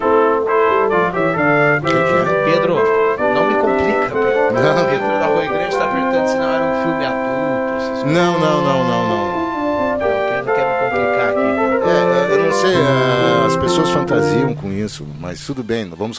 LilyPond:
<<
  \new Staff \with { instrumentName = "trumpet" } { \time 4/4 \tempo 4 = 132 a'4 c''4 d''8 e''8 f''4 | e''4 d''4 c''4 d''4 | e''4 fis''4 g''2~ | g''1~ |
g''2 a''2~ | a''2 g''4 f''4~ | f''4 e''4 d''2 | c''2 a'4 ais'4 | }
  \new Staff \with { instrumentName = "horn" } { \time 4/4 e'4 a'4. cis''8 d''4 | c''4 b'4 a'4 g'4~ | g'4 c''2 b'8 c''8 | d''8 b'8 c''2.~ |
c''1~ | c''4 d''2 c''4 | d''4. c''4. b'4 | g'2 f'2 | }
  \new Staff \with { instrumentName = "trombone" } { \time 4/4 c'4 e'4 f'8 g'8 a'4 | g'2 e'4 d'4~ | d'4 c'8 d'8 e'4 d'4 | g'8 f'4 dis'8 e'2~ |
e'2 f'2~ | f'2 g'4 a'4 | g'4. a'16 ais'16 a'4 g'8 f'8 | e'4 c'2 ais4 | }
  \new Staff \with { instrumentName = "tuba" } { \time 4/4 a4. g8 f8 e8 d4 | e8 f8 g4 a4 b4 | c'8 b8 a4 g4. a8 | b8 g8 c'2.~ |
c'2 f2 | f'8 e'8 d'8 c'8 ais4 a4 | b4 c'4 f4 g4 | c4 e4 f4 d4 | }
>>